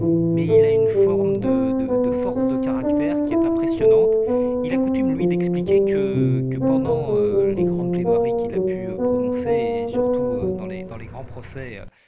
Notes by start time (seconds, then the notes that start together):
0.00 E3
0.47 A3
0.93 G3
1.43 C4
1.87 B3
2.35 C4
2.82 D4
3.30 E4
3.79 A3
4.26 B3
4.70 C4
5.18 F3
5.66 G3
6.14 C3
6.60 C4
6.85 A#3
7.06 G#3
7.32 G3
7.57 F3
8.04 A#3
8.53 F#3
8.98 B3
9.45 A#3
9.93 B3
10.40 F#3